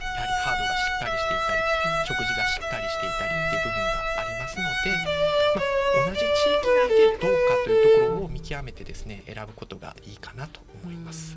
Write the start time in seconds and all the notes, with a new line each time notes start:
0.00 F#5
1.05 E5
2.06 F#5
2.61 E5
4.55 F#5
5.05 D5
5.58 C#5
6.14 D5
6.63 B4
6.88 A4
7.20 B4
7.66 A4